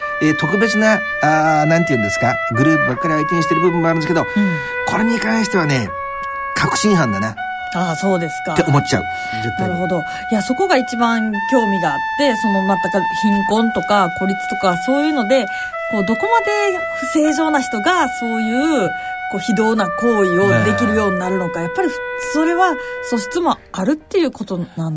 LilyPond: \new Staff \with { instrumentName = "trumpet" } { \time 4/4 \tempo 4 = 82 d''2 e''4. d''8 | cis''4 b'2. | cis''2 fis''2~ | fis''2.~ fis''8 a''8~ |
a''2~ a''8 fis''4.~ | fis''4. e''2 fis''8~ | fis''2. d''4~ | d''4 b'2. | }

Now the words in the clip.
えー特別な、あーなんて言うんですか、グループばっかり相手にしてる部分もあるんですけど、これに関してはね、確信犯だな、っああ、そうですか。て思っちゃう。絶対に。なるほど。いや、そこが一番興味があって、その全く貧困とか孤立とかそういうので、こう、どこまで不正常な人がそういう、こう、非道な行為をできるようになるのか、やっぱり、それは素質もあるっていうことなんですかね。